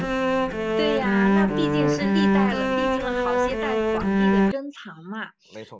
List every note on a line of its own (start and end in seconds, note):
0.00 0.50 C4
0.51 1.01 A3
1.02 1.49 G3
1.49 1.99 D3
2.00 2.50 G3
2.51 3.01 C4
3.01 3.51 B3
3.51 4.01 A3
4.02 4.52 G3